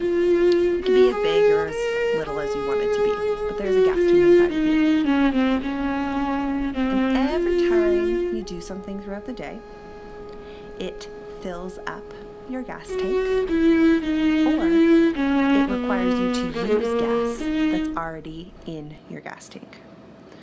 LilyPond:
\new Staff \with { instrumentName = "viola" } { \time 4/4 \tempo 4 = 107 f'4. fis'8 gis'4 ais'4 | gis'2~ gis'8 fis'8 f'4 | dis'4 cis'8 c'8 cis'2 | c'4 f'2 gis'4~ |
gis'1~ | gis'2. fis'4 | e'4 dis'4 e'4 cis'4 | b4. ais16 gis16 ais4 dis'4 | }